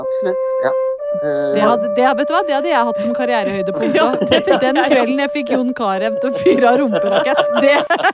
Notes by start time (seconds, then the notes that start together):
0.00 C5
0.98 D5
5.92 C#5
6.90 D5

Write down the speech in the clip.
Absolutt. Ja. Eh, Det hadde, det, vet du hva? det hadde jeg hatt som karrierehøydepunkt òg. det Den kvelden jeg fikk Jon Carew til å fyre av rumperakett, det,